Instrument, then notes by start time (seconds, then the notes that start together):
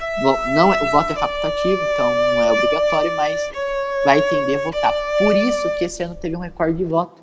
violin
0.00 E5
1.16 D5
3.53 C#5
4.72 D5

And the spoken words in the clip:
não é, o voto é facultativo, então não é obrigatório, mas vai tender a votar. Por isso que esse ano teve um recorde de voto.